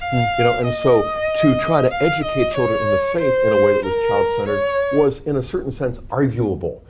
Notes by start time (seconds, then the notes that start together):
0.00 F5
0.63 D#5
1.90 F5
2.22 D#5
2.53 C#5
3.19 C5
3.82 A#4
4.45 C#5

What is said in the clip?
Hmm. You know, and so to try to educate children in the faith in a way that was child-centered was, in a certain sense, arguable.